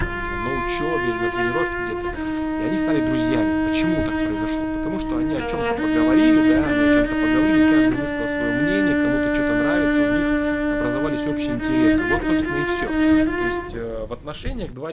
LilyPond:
\new Staff \with { instrumentName = "cello" } { \time 4/4 \tempo 4 = 140 f'1~ | f'4 dis'2.~ | dis'1~ | dis'8 ais4 dis'2 d'8~ |
d'8 dis'2 d'4.~ | d'1~ | d'2. dis'4 | f'8 dis'8 f'4 dis'4 f'4 | }